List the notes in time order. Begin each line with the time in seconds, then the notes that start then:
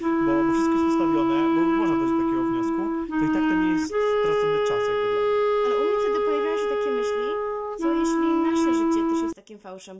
0.00 E4
3.08 D#4
3.89 G#4
7.78 E4